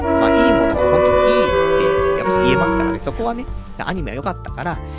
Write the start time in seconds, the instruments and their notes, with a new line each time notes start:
0.00 bassoon C#4, clarinet E4, oboe A#4, flute E5
0.72 bassoon B3, clarinet F#4, oboe B4, flute D5
1.46 bassoon E3, clarinet G4, flute C#5
2.20 bassoon F#3, clarinet F#4, oboe A#4
2.60 clarinet E4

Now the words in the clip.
まあ、いいものは本当にいいって、やっぱし言えますからね、そこはね、アニメは良かったから、